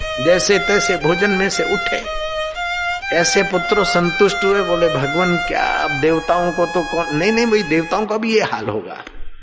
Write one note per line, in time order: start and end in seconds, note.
0.00 0.49 D#5
0.50 1.00 F5
1.00 1.50 G5
1.51 2.01 F5
2.03 2.53 D#5
2.55 3.01 F5
3.01 3.51 G5
3.52 4.03 F5
4.03 4.28 G5
4.28 4.53 F5
4.53 5.02 D#5
5.02 5.53 F5
5.55 6.05 G5
6.06 8.06 G#5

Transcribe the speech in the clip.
जैसे तैसे भोजन में से उठे। ऐसे पुत्रों संतुष्ट हुए, बोले, भगवान, क्या अब देवताओं को तो कौन नहीं नहीं भाई देवताओं का भी ये हाल होगा।